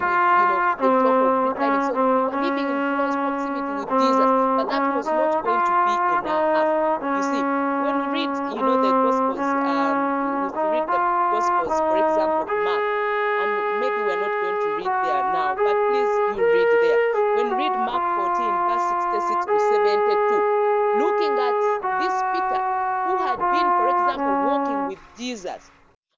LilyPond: \new Staff \with { instrumentName = "trombone" } { \time 4/4 \tempo 4 = 77 f'4 c'4 cis'8 c'8 cis'4~ | cis'4 c'4 cis'8 dis'8 f'4 | dis'4 cis'2 c'4 | cis'4. dis'8 f'4 dis'4 |
gis'2. fis'4 | gis'4 ais'4 gis'8 fis'8 f'4~ | f'4 gis'2. | fis'2 f'4 cis'4 | }